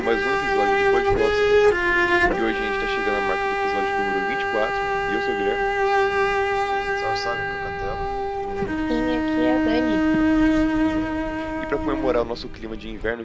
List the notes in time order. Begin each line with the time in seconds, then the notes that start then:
0.00 G4
1.16 G#4
1.72 F4
2.31 G4
8.66 D#4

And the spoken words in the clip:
mais um episódio do Podkovski. E hoje a gente está chegando à marca do episódio número 24. E eu sou o Guilherme. Salve, salve, Cocatelo. E aqui é a Dani. E para comemorar o nosso clima de inverno